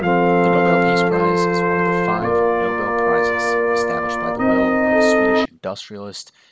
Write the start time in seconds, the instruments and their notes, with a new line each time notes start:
0.00 tuba F3, trombone C4, horn A4, trumpet F5
1.11 trombone F4, trumpet C5
2.20 tuba A#3, horn A#4, trumpet D5
4.37 tuba C4, trombone D#4, trumpet D#5
4.91 horn A4